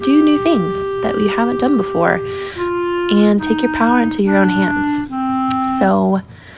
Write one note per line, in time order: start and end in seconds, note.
0.00 2.54 G4
2.55 3.35 F4
3.35 4.20 D#4
4.24 5.07 D4
5.07 5.90 C4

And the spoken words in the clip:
do new things that we haven't done before and take your power into your own hands. So,